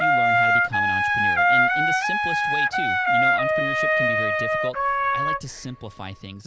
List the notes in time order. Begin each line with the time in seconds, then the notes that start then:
0.00 F5
0.71 G#5
1.36 F5
1.69 F#5
2.01 G#5
2.72 F#5
3.06 F5
3.38 D#5
4.74 C#5